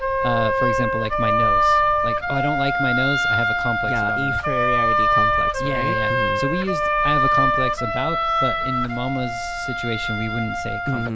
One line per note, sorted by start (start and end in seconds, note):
0.00 1.10 C5
1.10 2.21 D5
2.21 4.43 F5
4.43 5.54 D5
5.54 6.65 C5
6.66 7.76 D5
7.76 8.87 E5
8.88 11.10 F5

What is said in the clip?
uh, for example, like my nose. Like, oh, I don't like my nose. I have a complex Yeah, about my nose. inferiority complex, Yeah, right? yeah. yeah. So we used I have a complex about, but in the mama's situation, we wouldn't say complex.